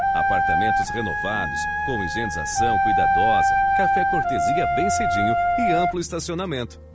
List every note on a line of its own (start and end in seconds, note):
0.00 0.85 G5
0.85 2.54 G#5
2.55 4.23 G5
4.23 5.92 F5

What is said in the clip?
Apartamentos renovados, com higienização cuidadosa, café cortesia bem cedinho e amplo estacionamento.